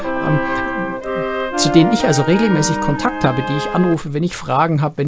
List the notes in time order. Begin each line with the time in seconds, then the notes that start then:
0.00 C3 E4 G4 C5
1.00 C4 G4 C5 D#5
1.49 D4 F4 F5
1.76 A#4
1.96 D#4 G5
2.25 G#5
2.49 G3 A#5
2.96 G#3 C5 G#5
3.47 G#4